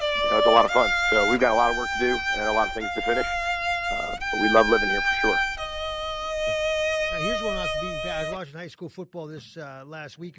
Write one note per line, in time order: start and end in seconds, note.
0.00 0.68 D5
0.68 1.38 F5
1.40 2.79 G5
2.80 4.20 F5
4.20 5.57 G5
5.57 8.36 D#5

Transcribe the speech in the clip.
you know it's a lot of fun. So we've got a lot of work to do and a lot of things to finish, uh, but we love living here for sure. Now, here's one off the beaten path. I was watching high school football this uh, last week.